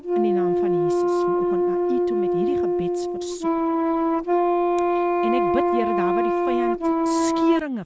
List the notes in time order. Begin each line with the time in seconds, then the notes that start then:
0.00 F4
3.37 E4
4.22 F4
6.76 E4